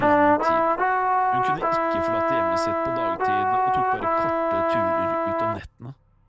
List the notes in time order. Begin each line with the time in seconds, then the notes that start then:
0.00 D4
0.40 E4
0.78 F#4
1.62 E4
3.19 F#4
4.01 E4